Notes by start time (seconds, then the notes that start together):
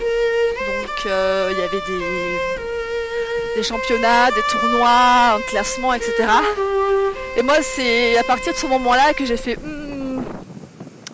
0.00 A#4
0.56 C5
0.87 D5
2.00 C5
2.57 A#4
3.72 C5
4.29 D5
4.84 C5
5.99 A#4
6.28 G#4
6.56 G4
7.15 C5